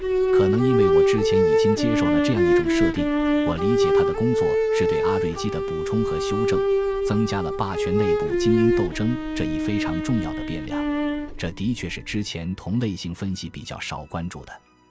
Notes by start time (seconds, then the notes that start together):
0.00 F#4
0.58 G4
1.17 A4
1.76 D4
2.35 F4
2.64 E4
2.95 D4
3.57 G4
4.13 A4
5.35 G4
7.71 G#4
8.29 F4
8.91 D#4
10.68 D4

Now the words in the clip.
可能因为我之前已经接受了这样一种设定，我理解他的工作是对阿瑞基的补充和修正。增加了霸权内部精英斗争这一非常重要的变量，这的确是之前同类型分析比较少关注的。